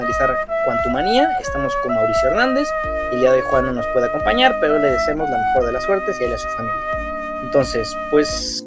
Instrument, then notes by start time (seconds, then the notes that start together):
flute
0.00 D#5
0.48 E5
0.94 F#5
1.42 C#5
1.88 E5
2.34 D#5
3.25 C#5
3.75 D#5
4.68 E5
5.18 F#5
5.60 D#5